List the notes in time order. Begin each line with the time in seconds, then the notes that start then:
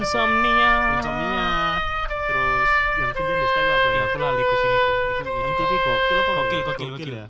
0.00 D5
1.03 D#5
2.08 D5
3.14 C5
4.18 B4
5.24 C5